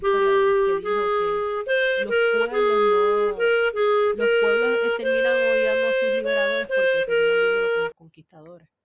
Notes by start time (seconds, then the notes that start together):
0.02 G4
0.82 G#4
1.66 C5
2.08 A#4
2.51 G#4
3.36 A#4
3.73 G#4
4.18 A#4
5.02 C5
6.24 C#5
6.69 C5
7.07 A#4